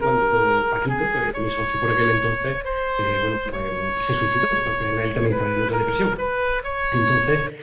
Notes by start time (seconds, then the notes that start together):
0.00 A#4
0.88 G#4
1.33 C#5
2.64 C5
3.52 C#5
5.31 B4
5.71 A#4
6.18 B4
6.63 C#5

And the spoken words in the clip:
cuando Paquito, eh, mi socio por aquel entonces, eh, bueno, pues se suicidó, él también estaba en otra depresión. Entonces,